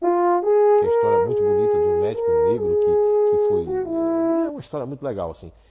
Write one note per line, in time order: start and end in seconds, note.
0.01 0.43 F4
0.43 0.83 G#4
0.83 1.26 A#4
1.26 2.12 G#4
2.14 2.57 A#4
2.57 3.64 G#4
3.66 3.85 F#4
3.85 4.49 E4